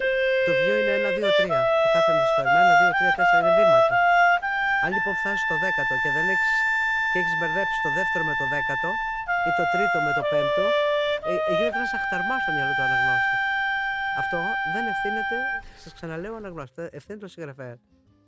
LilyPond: \new Staff \with { instrumentName = "clarinet" } { \time 4/4 \tempo 4 = 123 c''2~ c''8 d''8 e''4~ | e''4 f''4 g''8 f''8 e''4 | f''4 g''4 a''2~ | a''1~ |
a''2. f''4~ | f''4 d''2 dis''4 | g''1~ | g''1 | }